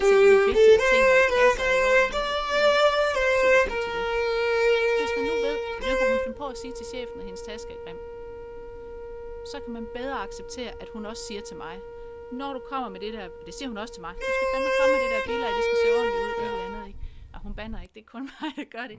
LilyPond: \new Staff \with { instrumentName = "violin" } { \time 4/4 \tempo 4 = 114 g'4 a'8 c''4 b'8 c''4 | d''2 c''4 ais'4~ | ais'2. c''4 | ais'1~ |
ais'1~ | ais'1~ | ais'2. c''4~ | c''4 ais'2. | }